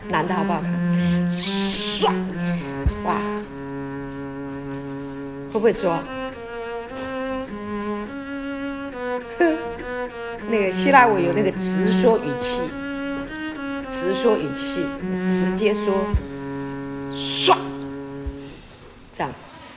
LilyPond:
\new Staff \with { instrumentName = "cello" } { \time 4/4 \tempo 4 = 104 gis8 g8 f4. g8 gis8 fis8 | f8 cis8 gis4 cis2~ | cis2 cis'8 c'8 ais4 | c'4 gis4 cis'4. b8 |
ais4 b8 ais8 gis8 fis8 cis4 | fis4 b4 cis'4 dis'8 cis'8 | c'4 cis'4 fis4 gis4 | cis1 | }